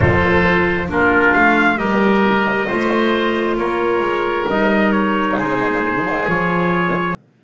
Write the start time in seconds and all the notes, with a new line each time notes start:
0.00 F3 F4 A4 C5
0.87 A#3 D4 F4 A#4
1.34 A3 F5
1.76 G3 G4 A#4 D#5
2.67 A3 F4 C5
3.57 A#3 A#4 C#5
4.00 G#3
4.47 G3 D#4 D#5
4.92 C#5
5.36 G#3 G#4 C5
6.26 F3 F4 C#5